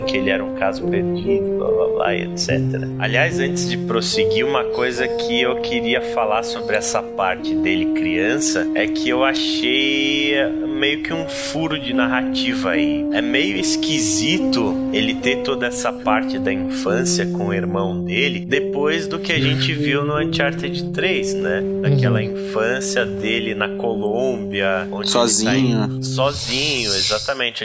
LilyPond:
\new Staff \with { instrumentName = "tuba" } { \time 4/4 \tempo 4 = 73 c'4 f8 g8 a8 f8 c4 | f4 a4 ais2~ | ais4 dis'2.~ | dis'4. cis'4 c'4 d'8~ |
d'8 dis'4 c'4 b4 c'8~ | c'8 f2 g4 c8 | d8 e8 f8 g2~ g8~ | g2. c4 | }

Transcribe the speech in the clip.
que ele era um caso perdido, blá blá blá, etc. Aliás, antes de prosseguir, uma coisa que eu queria falar sobre essa parte dele criança é que eu achei meio que um furo de narrativa aí. É meio esquisito ele ter toda essa parte da infância com o irmão dele depois do que a gente viu no Uncharted 3, né? Daquela infância dele na Colômbia, onde ele tá Sozinho. sozinho, exatamente,